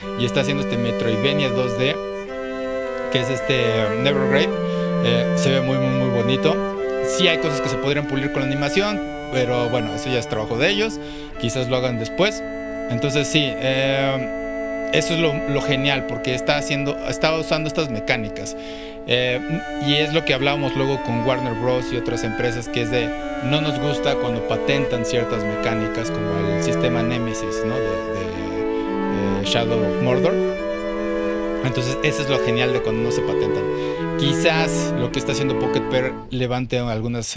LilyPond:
<<
  \new Staff \with { instrumentName = "violin" } { \time 4/4 \tempo 4 = 53 d''2 e''2 | d''2 e''4 fis''4~ | fis''2 e''2~ | e''1~ |
e''4 fis''4 a''4. g''8 | fis''2 e''4 d''4 | cis''4 a'4 d''2 | cis''4 b'2 a'4 | }
  \new Staff \with { instrumentName = "violin" } { \time 4/4 b'2 c''2~ | c''4 b'4 c''8 b'8 a'4~ | a'1~ | a'1~ |
a'1~ | a'4 b'2 gis'4 | a'4 e'4 a'4 b'4~ | b'8 a'4. gis'4 e'4 | }
  \new Staff \with { instrumentName = "viola" } { \time 4/4 g'2. a'4~ | a'4 g'2 d'4~ | d'2 cis'2~ | cis'1~ |
cis'4 d'4 e'8 d'8 e'4 | d'2 e'2~ | e'4 cis'4 d'8 fis'8 e'4~ | e'8 fis'16 g'16 fis'4 e'8 d'8 cis'4 | }
  \new Staff \with { instrumentName = "cello" } { \time 4/4 g2 c'8 b8 a8 g8 | f4 g4 c'4 d'4 | d2 a2~ | a1~ |
a4 d'4 cis'2 | d'8 cis'8 b8 a8 gis4 e4 | a4. g8 fis4 gis4 | a4 d4 e4 a,4 | }
>>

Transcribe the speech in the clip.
Y está haciendo este Metroidvania 2D, que es este um, Nevergrave. Eh, se ve muy, muy, muy bonito. Sí hay cosas que se podrían pulir con la animación, pero bueno, eso ya es trabajo de ellos. Quizás lo hagan después. Entonces, sí. Eh, eso es lo, genial, porque está haciendo, está usando estas mecánicas. Eh, y es lo que hablábamos luego con Warner Bros. y otras empresas, que es de no nos gusta cuando patentan ciertas mecánicas, como el sistema Nemesis, ¿no? De, eh, Shadow of Mordor. Entonces, eso es lo genial de cuando no se patentan. Quizás lo que está haciendo Pocket Pair levante algunas